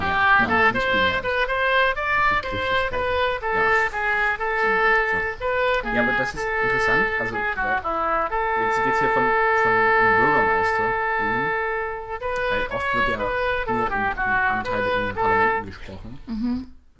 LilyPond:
\new Staff \with { instrumentName = "oboe" } { \time 4/4 \tempo 4 = 123 g'4 a'8 c''4 b'8 c''4 | d''4 c''4 b'4 a'4 | gis'4 a'2 b'4 | gis'4 a'2 gis'8 fis'8 |
e'4 a'2.~ | a'1~ | a'4 b'4 cis''4 b'4 | a'8 g'8 fis'4 b'4 a'4 | }